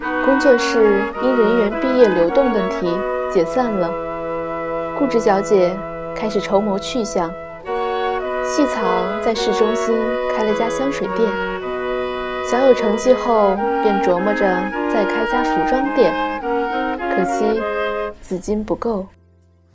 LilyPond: <<
  \new Staff \with { instrumentName = "flute" } { \time 4/4 \tempo 4 = 106 b'4 cis''4 dis''4 e''8 gis''8 | fis''8 e''8 dis''4 e''2~ | e''1~ | e''4. fis''4 dis''4 e''8~ |
e''8 fis''8 e''8 dis''4 cis''4.~ | cis''8 dis''2. f''8 | g''4 gis''2 g''4 | gis''4 fis''4 f''4 dis''4 | }
  \new Staff \with { instrumentName = "oboe" } { \time 4/4 fis'4. gis'8 ais'4 b'4 | cis''4 b'2.~ | b'1~ | b'4. cis''4 b'4.~ |
b'8 cis''4 b'2 ais'8~ | ais'8 b'2.~ b'8 | ais'4 gis'4 ais'2 | c''4 ais'4 gis'8 ais'8 c''4 | }
  \new Staff \with { instrumentName = "clarinet" } { \time 4/4 dis'4 cis'4 fis'4 e'8 dis'8 | cis'8 fis'16 cis'16 fis'4 gis'2~ | gis'1~ | gis'4. fis'2 gis'8~ |
gis'8 fis'2 gis'4 fis'8~ | fis'2. gis'4 | cis'4 dis'4 f'4 dis'4~ | dis'4 cis'8 dis'8 f'8 fis'8 gis'4 | }
  \new Staff \with { instrumentName = "bassoon" } { \time 4/4 b4 ais4 gis8 fis8 gis4 | ais4 b4 e2~ | e1~ | e4. ais4 b4 ais8 |
gis8 ais4 b4 e4 fis8~ | fis8 b,4. b8 ais8 gis4 | ais4 c'4 d'4 dis'4 | gis4 ais8 c'8 cis'4 gis4 | }
>>